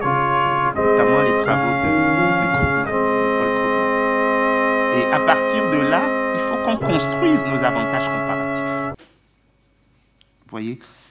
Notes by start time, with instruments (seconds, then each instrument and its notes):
0.00 tuba C#3, trombone F4, horn G#4, trumpet C#5
0.75 tuba G#3, trombone C4, trumpet D#5
1.44 tuba C#3, trombone C#4, trumpet F5
1.83 tuba D#3
2.16 tuba F3
2.53 tuba C#3
2.85 tuba G#3, trombone C4, trumpet D#5
6.80 tuba C#3, trombone C#4, trumpet E5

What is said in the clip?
euh, notamment les travaux de, de, Krugman, de Paul Krugman. Et à partir de là, il faut qu'on construise nos avantages comparatifs. Vous voyez,